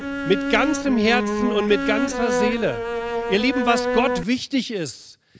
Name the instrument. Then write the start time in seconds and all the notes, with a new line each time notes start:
cello
0.00 C#4
0.85 G#3
1.69 C#4
2.10 B3
2.53 A#3
3.37 B3